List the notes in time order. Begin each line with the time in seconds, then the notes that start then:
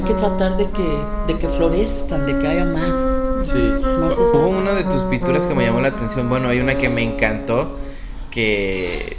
0.00 F#3
0.71 G#3
1.39 C#3
2.08 C#4
2.78 C4
3.46 C#4
3.81 C4
4.15 A#3
4.49 G#3
4.83 F#3
5.20 F3
5.53 F#3
5.89 G#3
6.56 C#3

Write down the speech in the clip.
que tratar de que, de que florezcan, de que haya más. Sí. Más. Hubo una de tus pinturas que me llamó la atención. Bueno, hay una que me encantó, que